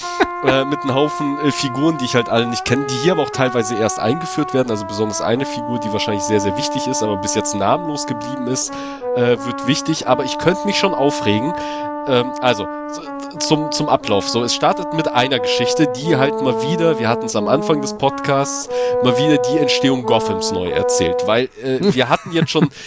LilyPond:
\new Staff \with { instrumentName = "trombone" } { \time 4/4 \tempo 4 = 90 f'2.~ f'8 fis'8 | gis'4 fis'2 e'4 | d'1~ | d'4 cis'8 b8 cis'4 d'4~ |
d'2.~ d'8 cis'8 | d'4 cis'4 d'4 b4 | a2 gis4 cis'4 | b2 a4 b4 | }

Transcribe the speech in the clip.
Äh, mit einem Haufen äh, Figuren, die ich halt alle nicht kenne, die hier aber auch teilweise erst eingeführt werden. Also besonders eine Figur, die wahrscheinlich sehr, sehr wichtig ist, aber bis jetzt namenlos geblieben ist, äh, wird wichtig. Aber ich könnte mich schon aufregen. Ähm, also, zum, zum Ablauf. So, es startet mit einer Geschichte, die halt mal wieder, wir hatten es am Anfang des Podcasts, mal wieder die Entstehung Gothams neu erzählt. Weil äh, wir hatten jetzt schon,